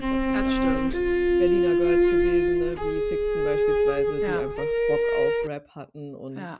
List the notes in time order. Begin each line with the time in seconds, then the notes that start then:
0.00 C4
0.93 F4
2.77 G#4
4.57 A#4